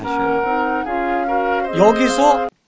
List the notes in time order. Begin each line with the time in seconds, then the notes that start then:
0.00 A#3 C#4 A#4 F#5
0.43 C4 D#4
0.84 C#4 F4 G#4 F5
1.26 F#4 A#4
1.62 C4 G#4 C5 D#5
2.08 F5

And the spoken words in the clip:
하셔요. 여기서